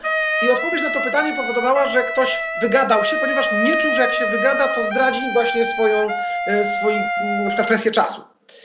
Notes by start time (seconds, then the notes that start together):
0.03 D#5
0.57 E5
1.14 F#5
1.74 E5
2.89 D#5
4.90 G5
6.08 F5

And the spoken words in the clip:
I odpowiedź na to pytanie powodowała, że ktoś wygadał się, ponieważ nie czuł, że jak się wygada, to zdradzi właśnie swoją, e, swój, na przykład presję czasu.